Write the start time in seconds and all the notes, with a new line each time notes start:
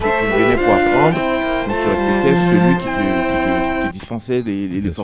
0.00 A3 A4 C5 E5
0.29 G4 B4
0.55 D4 F4 C5 F5
0.86 B4
1.11 C4 E4 C5 G5
1.42 A#3
1.68 A3 F4 A5
1.97 G3
2.24 F3
2.80 C4 E4 G5